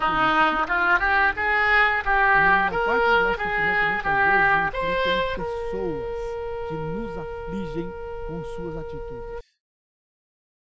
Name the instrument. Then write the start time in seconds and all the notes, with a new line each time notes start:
oboe
0.00 D#4
0.67 F4
0.99 G4
1.36 G#4
2.04 G4
2.71 A#4
3.37 G#4
4.03 G4
4.73 C5
5.38 A#4